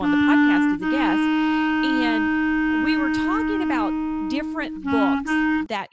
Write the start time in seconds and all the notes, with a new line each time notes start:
0.01 D4
0.78 D#4
4.82 C#4
5.23 D#4